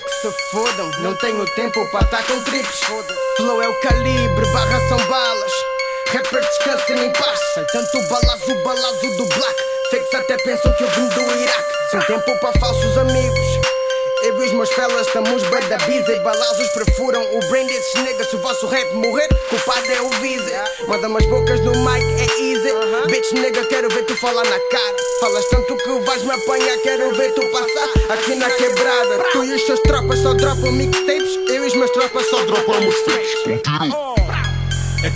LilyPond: \new Staff \with { instrumentName = "horn" } { \time 4/4 \tempo 4 = 57 cis''2. c''4~ | c''2 d''2 | c''2 d''2 | c''2. d''4 |
c''2.~ c''8. ais'16 | a'2. b'4~ | b'4 a'2 b'4 | a'8 g'8 fis'4 b'8 a'4. | }